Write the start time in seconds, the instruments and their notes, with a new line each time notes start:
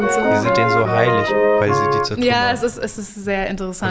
0.00 tuba A#3, trombone F#4, horn C#5, trumpet F#5
0.21 tuba C4, trombone D#4, horn D#5
0.42 tuba C#4, trombone F4, horn C#5, trumpet F5
0.61 horn G#4
0.82 tuba F#3, trombone F#4, horn A#4, trumpet D#5
1.05 trombone F4
1.25 tuba G#3, trombone D#4, horn C5
1.66 tuba C#3, trombone F4, horn G#4, trumpet C#5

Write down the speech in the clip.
und so. Die sind denen so heilig, weil sie die zertrümmert. ja, es ist, es ist sehr interessant.